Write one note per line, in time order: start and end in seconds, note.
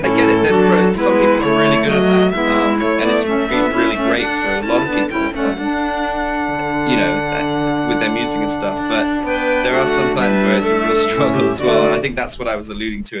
0.00 0.48 A2
0.00 0.46 C#4
0.00 0.48 E4
0.00 0.95 A4
0.47 0.94 F#3
0.47 0.93 D4
0.47 0.94 F#4
0.94 1.40 G#3
0.94 1.41 B3
0.94 1.87 E4
0.94 1.40 B4
1.40 1.86 A3
1.40 2.33 A3
1.40 1.86 C#5
1.86 2.32 F#3
1.86 2.33 F#4
1.86 2.30 D#5
2.30 2.79 G#3
2.30 2.78 B3
2.30 3.24 E4
2.30 2.76 E5
2.78 3.01 A3
2.78 3.49 A3
2.78 3.01 C#5
3.01 3.25 B3
3.01 3.24 D5
3.24 3.49 C#4
3.24 9.24 A4
3.24 4.17 E5
3.49 3.71 B3
3.49 3.71 D4
3.71 3.94 C#4
3.71 3.94 E4
3.94 4.17 A3
3.94 4.17 C#4
4.17 4.63 D4
4.17 4.65 D4
4.17 4.62 F#5
4.62 4.85 C#4
4.62 4.87 E4
4.62 5.08 A5
4.85 5.08 B3
4.85 5.10 D4
5.10 5.34 C#4
5.10 5.32 E4
5.10 5.33 G5
5.32 5.57 A3
5.32 5.55 C#4
5.32 9.25 F#5
5.57 6.48 D4
5.57 11.12 D4
6.48 8.77 D3
8.77 9.23 D4
9.23 9.69 B3
9.23 9.70 B4
9.23 9.71 G5
9.70 10.16 A3
9.70 10.16 F#4
9.70 10.17 F#5
10.16 10.62 G3
10.16 10.61 B4
10.16 11.58 E5
10.61 11.08 A3
10.61 11.31 A4
11.10 11.56 A2
11.10 11.58 C#4
11.32 11.56 G4
11.57 12.03 D3
11.57 12.06 A3
11.57 12.03 F#4
11.57 12.04 D5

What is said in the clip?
I, get it. There's pro, some people are really good at that. Um, and it's been really great for a lot of people on, you know, with their music and stuff. But there are some times where it's a real struggle as well. And I think that's what I was alluding to